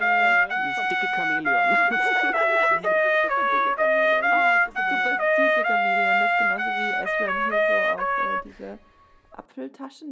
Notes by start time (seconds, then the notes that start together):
0.00 F5
0.49 F#5
1.44 F5
1.91 F#5
2.33 E5
2.83 D#5
3.29 C#5
3.77 D#5
4.21 F5
4.75 F#5
5.18 D#5
5.64 F5
6.58 F#5
7.05 D#5
7.27 C#5
7.50 D#5
7.98 C#5